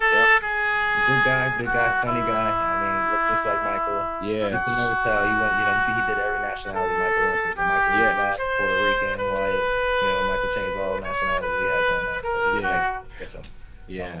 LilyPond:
\new Staff \with { instrumentName = "oboe" } { \time 4/4 \tempo 4 = 147 a'4 gis'2. | fis'4 e'2.~ | e'2. fis'4~ | fis'1~ |
fis'8 a'2 g'4.~ | g'8 c''2 b'4.~ | b'2. cis''4 | b'2 ais'4 fis'4 | }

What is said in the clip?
Yep. Good guy, good guy, funny guy. I mean, look just like Michael. Yeah, you can never tell. He went, you know, he he did every nationality Michael went to. Well, Michael was Yeah. black, Puerto Rican, white. You know, Michael changed all nationalities he had going on. So he was Yeah. like with them. Yeah.